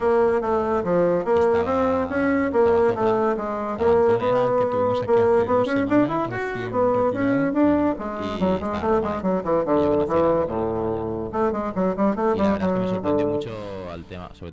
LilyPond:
\new Staff \with { instrumentName = "bassoon" } { \time 4/4 \tempo 4 = 143 ais4 a4 f4 ais4 | c'4 cis'4 ais4 a4 | gis4 ais4 b2 | ais4 b8 cis'8 d'8 e'8 fis'4 |
b4 cis'4 d'4 gis4 | fis8 gis8 a8 gis8 fis8 e8 d4 | e4 a,2 a8 gis8 | fis8 g8 a8 g8 fis4 d4 | }